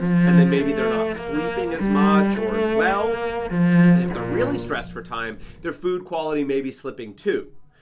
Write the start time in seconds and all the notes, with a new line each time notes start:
0.00 F3
0.58 A3
1.15 A#3
1.79 G3
2.35 A3
2.93 A#3
3.50 F3
4.13 A#2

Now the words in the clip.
and then maybe they're not sleeping as much or as well And if they're really stressed for time, their food quality may be slipping too.